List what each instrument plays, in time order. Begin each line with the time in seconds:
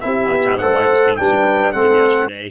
0.00 tuba C4, trombone E4, horn G4, trumpet E5
0.28 tuba B3
0.57 tuba A3, trombone A4, horn C5, trumpet F#5
1.15 tuba G3, trombone D4, horn B4, trumpet G5
1.72 tuba A3, trombone C4, horn A4, trumpet F#5